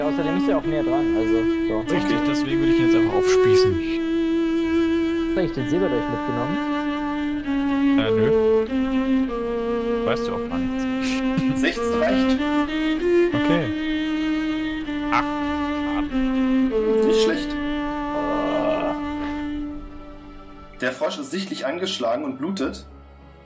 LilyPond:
\new Staff \with { instrumentName = "viola" } { \time 4/4 \tempo 4 = 97 cis'4 e'2 d'4 | e'4 fis'4 e'2~ | e'4 d'2. | cis'4 a4 c'4 ais4~ |
ais4 c'2 ais8 c'8 | d'8 dis'8 f'8 d'8 dis'2 | d'2 c'4 a4 | d'1 | }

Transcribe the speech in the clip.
Außerdem ist er auch näher dran. Also, so. Richtig, Okay. deswegen will ich ihn jetzt einfach aufspießen. Habe ich den Silberdolch mitgenommen? Äh, nö. Weißt du auch gar nichts. 16 reicht. Okay. Acht Schaden. Hm, nicht schlecht. Der Frosch ist sichtlich angeschlagen und blutet,